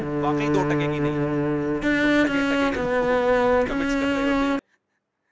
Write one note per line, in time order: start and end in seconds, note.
0.00 1.82 D3
1.82 2.27 D4
2.27 2.73 C#4
2.75 3.66 B3
3.69 4.59 C#4